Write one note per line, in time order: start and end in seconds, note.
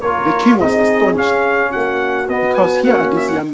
0.00 0.59 A#3
0.00 0.60 F4
0.00 0.56 A#4
0.00 0.57 C#5
0.56 1.16 C4
0.56 1.14 D#4
0.56 1.69 G#4
0.56 1.16 D#5
1.14 2.27 C#4
1.14 1.73 C#4
1.14 1.71 F5
1.70 2.28 A#3
1.70 3.40 F#4
1.70 2.28 F#5
2.28 2.84 B3
2.28 2.87 B3
2.28 2.54 D#5
2.54 2.82 G#5
2.83 3.41 A#3
2.83 3.41 C#4
2.83 3.12 F#5
3.16 3.28 E5
3.28 3.41 F#5